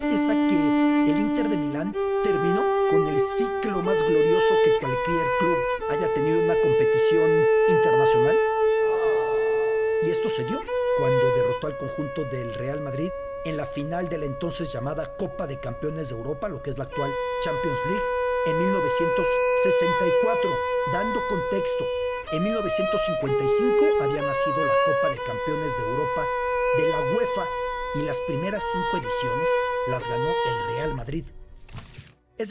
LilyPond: \new Staff \with { instrumentName = "violin" } { \time 4/4 \tempo 4 = 62 d'2 g'2 | a'4 b'4 a'2~ | a'2. b'4 | cis''1~ |
cis''4. b'2~ b'8~ | b'2. dis''4 | gis'4 cis''4 b'2~ | b'4. ais'8 b'4 ais'4 | }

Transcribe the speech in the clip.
es a que el Inter de Milán terminó con el ciclo más glorioso que cualquier club haya tenido una competición internacional. Y esto se dio cuando derrotó al conjunto del Real Madrid en la final de la entonces llamada Copa de Campeones de Europa, lo que es la actual Champions League, en 1964. Dando contexto, en 1955 había nacido la Copa de Campeones de Europa de la UEFA y las primeras cinco ediciones las ganó el Real Madrid. Es